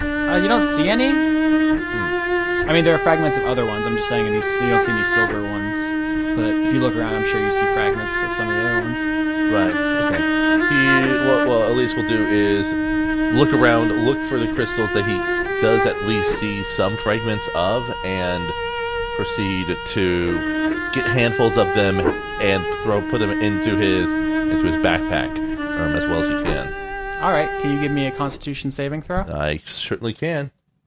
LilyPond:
\new Staff \with { instrumentName = "cello" } { \time 4/4 \tempo 4 = 68 d'4 dis'4 f'4 g'4 | gis'4 g'8 f'8 dis'2 | g'4 f'4 dis'4 d'8 dis'8 | f'8 d'8 dis'2.~ |
dis'8 f'4 g'8 gis'8 ais'4.~ | ais'2. dis'8 f'8 | g'4 gis'4 dis'2~ | dis'4 d'4 g'2 | }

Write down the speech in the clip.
Uh, you don't see any. Hmm. I mean, there are fragments of other ones. I'm just saying these you don't see any silver ones. But if you look around, I'm sure you see fragments of some of the other ones. Right. Okay. He well, well at least we'll do is look around, look for the crystals that he does at least see some fragments of, and proceed to get handfuls of them and throw put them into his into his backpack um, as well as he can. All right. Can you give me a Constitution saving throw? I certainly can.